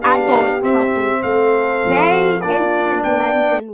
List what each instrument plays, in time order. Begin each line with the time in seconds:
0.00 tuba B3, trombone D4, horn G4, trumpet F5
0.60 trombone C4, tuba C4, trumpet E5
1.22 tuba A3, horn A4, trumpet F5
1.85 tuba F3
2.41 tuba A#3, trombone D4, horn F4, trumpet D5
3.03 tuba B3, horn D5, trumpet G5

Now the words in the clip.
I Yeah, thought shopping. They entered London